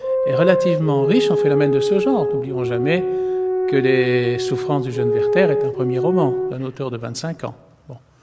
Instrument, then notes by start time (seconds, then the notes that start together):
horn
0.00 C5
0.82 G#4
2.47 F#4
4.92 G#4
5.73 F#4